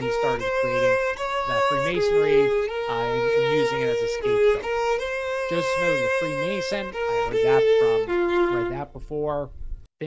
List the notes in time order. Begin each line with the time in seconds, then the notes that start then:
0.00 A#4
0.39 C5
1.16 C#5
1.94 G#4
2.68 A#4
4.21 G#4
4.62 A#4
4.99 C5
6.92 A#4
7.32 A4
8.07 F4